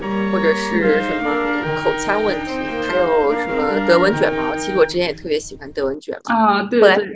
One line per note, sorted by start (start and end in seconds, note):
0.00 0.81 G3
0.00 0.82 A#3
0.00 0.81 C#5
0.00 0.81 A#5
0.81 1.19 G#3
0.81 1.24 D#4
0.81 1.22 C5
0.81 1.62 F5
1.19 1.60 A#3
1.19 1.65 D4
1.19 2.46 A#4
1.62 2.04 D#3
1.62 3.29 D#4
1.62 2.86 G5
2.04 2.25 D#4
2.28 2.45 D4
2.45 2.66 C4
2.45 3.29 C5
2.68 2.89 A#3
2.87 3.28 G#3
2.87 4.10 F5
3.28 3.46 A#3
3.28 3.48 D4
3.28 4.94 A#4
3.46 3.66 G#3
3.46 3.68 C4
3.66 3.86 G3
3.66 4.11 D4
3.86 4.07 F3
4.11 4.94 D#3
4.11 4.93 D#4
4.11 4.94 G5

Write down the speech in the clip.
或者是什么口腔问题，还有什么德文卷毛。其实我之前也特别喜欢德文卷毛啊，对后来